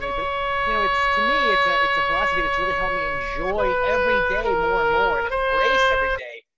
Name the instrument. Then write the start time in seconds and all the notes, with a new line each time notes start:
oboe
0.00 C#5
3.57 B4
4.44 A#4
5.30 C5